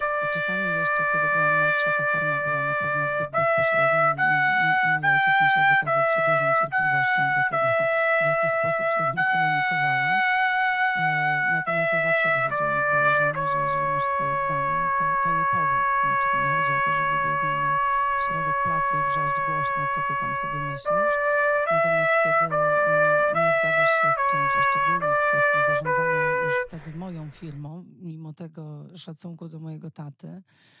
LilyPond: \new Staff \with { instrumentName = "trumpet" } { \time 4/4 \tempo 4 = 72 d''1 | e''4 fis''4 g''4 e''4 | fis''4 e''2 fis''4~ | fis''2 e''4 d''4 |
cis''1~ | cis''1~ | cis''4 d''4 e''4 d''4 | e''4 cis''4 d''4 b'4 | }